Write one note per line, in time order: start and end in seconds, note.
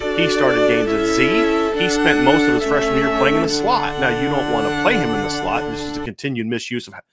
0.00 0.86 D4
0.00 0.84 F#4
0.00 6.06 A4
0.00 0.87 D5
0.85 1.73 C#4
0.85 1.72 E4
0.85 1.74 E5
1.74 2.61 D4
1.74 2.60 F#5
2.60 3.48 A3
2.60 3.49 C#4
2.60 3.47 E5
3.48 6.06 D3
3.48 6.06 D4
3.48 6.06 F#5